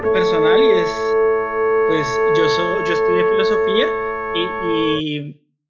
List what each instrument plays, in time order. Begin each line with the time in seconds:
0.00 tuba A3, trombone E4, horn A4, trumpet C#5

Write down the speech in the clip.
personal y es, pues yo, soy yo estudié filosofía y, y